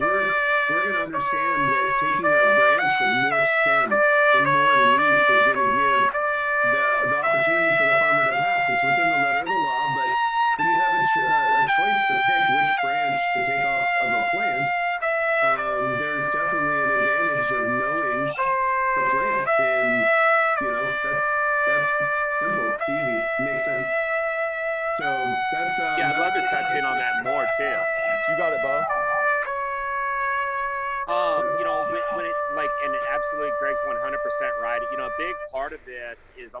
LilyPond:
\new Staff \with { instrumentName = "trumpet" } { \time 4/4 \tempo 4 = 54 d''4 cis''4 d''8 fis''8 e''8 d''8 | cis''8 d''8 cis''8 d''4 e''4 f''8~ | f''8 ais''4 a''4 g''4 f''8~ | f''4. e''8 d''2~ |
d''8 c''4 e''4 d''4.~ | d''8 e''2 fis''4.~ | fis''8 e''4. d''8 cis''4. | d''1 | }